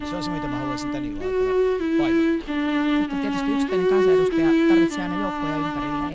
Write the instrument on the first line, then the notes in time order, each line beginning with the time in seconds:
viola
0.00 D4
1.21 F#4
1.79 E4
2.47 D4
3.08 C#4
3.68 F#4
4.31 E4
4.90 D4